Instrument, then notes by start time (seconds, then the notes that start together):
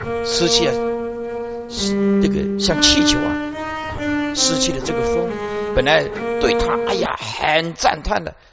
double bass
0.03 A#3
1.77 G3
2.68 D4
3.52 D#4
3.97 D4
4.37 C4
4.87 A#3
5.29 G#3
6.18 A#3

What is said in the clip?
失去啊，是。”这个像气球啊啊，失去了这个风，本来对他哎呀很赞叹的，